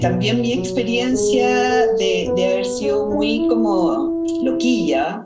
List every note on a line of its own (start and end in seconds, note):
0.00 0.54 B2
0.54 1.10 F#3
1.12 1.68 G#3
1.68 2.24 A3
2.25 2.81 B3
2.81 3.09 C#4
3.10 3.36 D4
3.36 5.03 E4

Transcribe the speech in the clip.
también mi experiencia de, de, haber sido muy como loquilla,